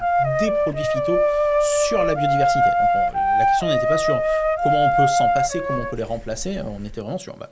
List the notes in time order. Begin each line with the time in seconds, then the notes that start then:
0.00 F5
0.24 D#5
0.46 D5
0.73 D#5
0.95 D5
2.15 F5
3.12 G5
3.60 D#5
4.56 F5
5.49 C#5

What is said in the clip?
des produits phyto sur la biodiversité. Donc on- la question n'était pas sur comment on peut s'en passer, comment on peut les remplacer, on était vraiment sur bah,